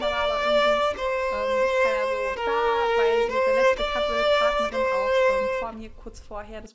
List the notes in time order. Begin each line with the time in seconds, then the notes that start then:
0.00 D5
0.97 C5
2.36 A#4
3.29 C5
3.77 D5
4.72 C5